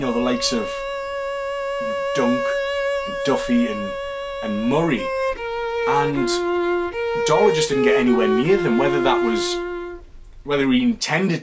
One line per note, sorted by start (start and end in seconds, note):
0.00 4.97 C#5
4.97 5.35 C5
5.36 6.13 A#4
6.15 6.92 F4
6.92 7.69 A#4
7.69 8.06 G#4
8.06 8.44 F#4
8.45 9.99 F4